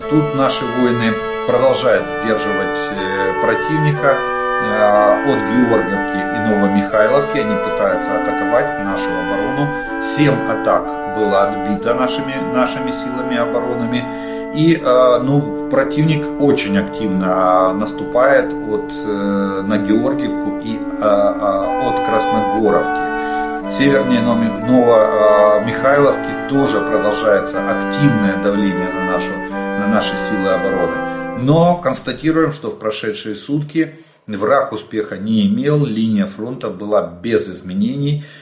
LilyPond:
<<
  \new Staff \with { instrumentName = "flute" } { \time 4/4 \tempo 4 = 61 e''2 fis''4 a''4 | g''2 fis''4 e''4 | fis''4 g''2 fis''4 | e''2. fis''4~ |
fis''1~ | fis''2 g''4 fis''4 | e''2. d''4 | b'4 a'4 b'4 c''4 | }
  \new Staff \with { instrumentName = "oboe" } { \time 4/4 cis''2 d''4 a'4 | d''4 a'2 cis''8 b'8 | a'4 b'4 a'2~ | a'1~ |
a'1~ | a'2 b'4 fis'4 | b'4 a'4. g'8 fis'4 | g'4 a'4 g'2 | }
  \new Staff \with { instrumentName = "clarinet" } { \time 4/4 a'2. fis'4~ | fis'4 e'4 d'4 a'4 | d'2 e'4 d'4 | cis'2. d'4~ |
d'1~ | d'1~ | d'2 cis'4 d'4~ | d'2. c'4 | }
  \new Staff \with { instrumentName = "bassoon" } { \time 4/4 a2 d2 | b4 cis'4 d'4 a8 b8 | c'8 d'8 b4 cis'4 d'4 | a2. d4~ |
d1 | d'4 cis'4 b4 a4 | g4 a4 a,4 d4 | g4 fis4 g8 fis8 e4 | }
>>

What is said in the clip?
Тут наши воины продолжают сдерживать э, противника. Э, от Георговки и Новомихайловки. Они пытаются атаковать нашу оборону. Семь атак было отбито нашими, нашими силами оборонами. И э, ну, противник очень активно наступает от, э, на Георгиевку и от Красногоровки. Севернее Новомихайловки тоже продолжается активное давление на, нашу, на наши силы обороны. Но констатируем, что в прошедшие сутки Враг успеха не имел, линия фронта была без изменений,